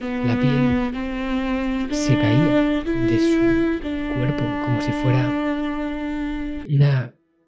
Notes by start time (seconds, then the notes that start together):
0.00 B3
0.93 C4
1.89 D4
2.85 E4
3.83 D4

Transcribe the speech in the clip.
la piel se caía de su cuerpo como si fuera una